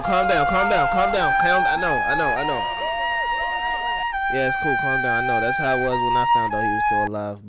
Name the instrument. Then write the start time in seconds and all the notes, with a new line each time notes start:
flute
0.02 F5
1.18 G5
1.76 G#5
2.36 A#5
4.12 G5
5.89 A#5
6.49 G#5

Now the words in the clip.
Calm down. Calm down. Calm down. Calm. I know. I know. I know. Yeah, it's cool. Calm down. I know. That's how it was when I found out he was still alive.